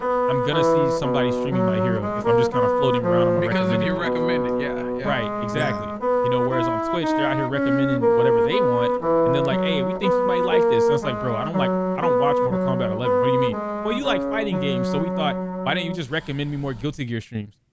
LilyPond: \new Staff \with { instrumentName = "bassoon" } { \time 4/4 \tempo 4 = 120 b4 e4 b,4 fis4 | gis8 ais8 b4 f4 fis4 | b,2 gis2 | b4 e'4 dis'4 cis'4 |
ais4 b4 e4 fis4 | b4 ais4 gis4 fis4 | b4 fis4 b4 gis4 | cis4 fis2. | }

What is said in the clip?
I'm gonna see somebody streaming my hero if I'm just kind of floating around on my Because of recommended your page. recommended, yeah, yeah. Right, exactly. You know, whereas on Twitch, they're out here recommending whatever they want, and then like, hey, we think you might like this. And it's like, bro, I don't like, I don't watch Mortal Kombat 11. What do you mean? Well, you like fighting games, so we thought, why didn't you just recommend me more Guilty Gear streams?